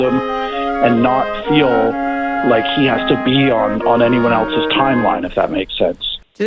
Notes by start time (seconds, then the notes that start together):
0.00 C4 G#4 D#5 G#5
0.26 G5
0.50 C#4 F5
0.73 C#5
0.95 G#3 C5 D#5
1.42 A#3 C#4 A#4 F#5
1.69 C4
1.89 C#4 G#4 F5
2.39 C#3
2.83 G#3 C4 D#5
3.30 C#4 F5
3.54 C4 D#4 D#5
3.78 A#3 F4 A#4 C#5
4.03 G#3
4.26 F#3 D#4
4.50 D#3
4.73 G#3 G#4 C5